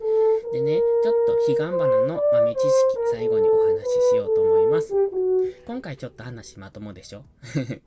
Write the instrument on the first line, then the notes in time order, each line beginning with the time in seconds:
horn
0.00 A4
0.43 A#4
1.69 C5
2.14 D5
2.54 C5
2.95 A#4
3.17 A4
3.82 B4
4.24 A4
4.89 G4
5.12 F#4